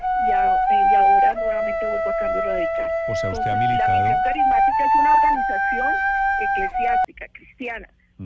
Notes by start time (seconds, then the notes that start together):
0.00 F#5
0.65 G5
1.34 E5
3.34 F#5
4.36 G5
4.69 A5
5.35 G5
6.72 F#5